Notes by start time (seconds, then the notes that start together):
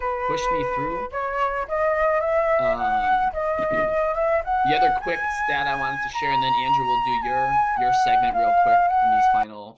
0.00 B4
1.11 C#5
1.67 D#5
2.20 E5
2.76 F#5
3.33 D#5
4.14 E5
4.44 F#5
5.00 G#5
6.13 A#5
7.22 G#5
7.76 F#5
8.33 F5
8.88 F#5